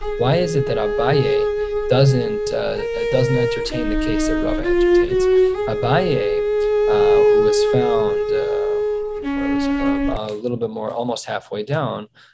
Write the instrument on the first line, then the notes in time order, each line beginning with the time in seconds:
viola
0.01 G#4
2.77 A#4
3.70 D#4
4.63 F4
5.09 F#4
5.54 G#4
9.22 C#4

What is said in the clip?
Why is it that Abaye doesn't uh, doesn't entertain the case that Rava entertains? Abaye, uh, who was found, uh, where was uh, a little bit more, almost halfway down,